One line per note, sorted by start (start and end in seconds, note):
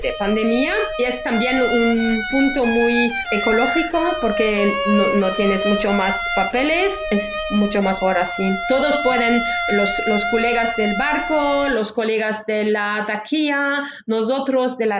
0.02 1.31 D#5
1.31 1.96 F5
1.96 2.61 F#5
2.63 3.09 G#5
3.09 3.24 G5
3.24 3.90 F5
3.93 4.57 D#5
4.57 5.21 C#5
5.21 5.86 D#5
5.87 6.52 F5
6.54 7.81 D#5
7.81 11.72 F5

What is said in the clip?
de pandemia. Y es también un punto muy ecológico porque no, no, tienes mucho más papeles, es mucho más por así. Todos pueden, los, los colegas del barco, los colegas de la taquilla, nosotros de la